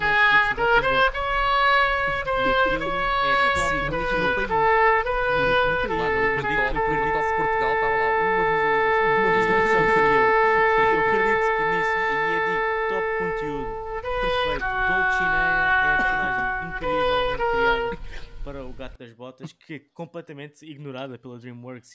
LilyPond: \new Staff \with { instrumentName = "oboe" } { \time 4/4 \tempo 4 = 107 gis'4 ais'8 c''8 cis''2 | c''4 cis''2 b'4 | a'4 b'4. a'4 gis'8 | a'1~ |
a'1~ | a'1~ | a'4 b'4 fis'2~ | fis'2 b'4 ais'4 | }